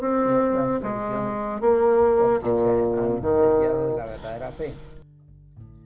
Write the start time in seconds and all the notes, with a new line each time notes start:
0.00 C4
0.83 G#3
1.60 A#3
2.41 A#2
3.21 D#3